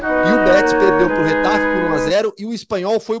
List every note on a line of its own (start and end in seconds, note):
0.00 2.11 D#4
0.00 1.06 F#4
0.00 0.54 D#5
0.06 0.56 B3
0.54 1.06 A#3
0.54 1.07 C#5
1.06 2.11 G#3
1.06 2.12 G#4
1.06 2.12 B4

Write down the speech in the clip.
e o Betis perdeu para o Retafe por 1 a 0 e o Espanhol foi